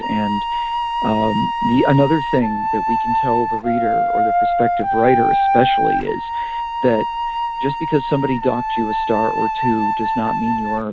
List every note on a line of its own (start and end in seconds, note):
0.00 2.40 A#5
2.41 3.61 A5
3.63 4.82 F5
4.82 6.02 G5
6.05 8.41 A#5
8.41 10.81 A5